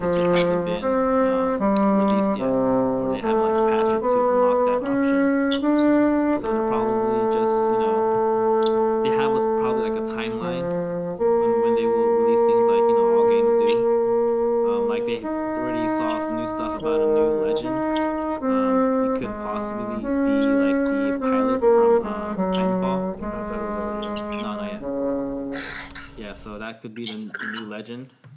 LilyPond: \new Staff \with { instrumentName = "bassoon" } { \time 4/4 \tempo 4 = 75 f4 c'4 g4 c4 | a4 b4 cis'4 d'4 | a1~ | a4 f4 ais2~ |
ais2. dis'4~ | dis'4 dis4 dis'4 c'4 | gis4 cis'4. c'8 ais8 gis8 | fis4 gis2 cis4 | }